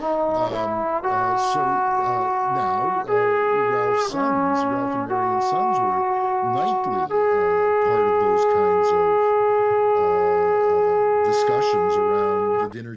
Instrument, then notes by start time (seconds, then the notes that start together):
trombone
0.00 D#4
0.52 E4
1.03 F#4
3.07 G#4
4.09 C#4
5.09 F#4
7.09 G#4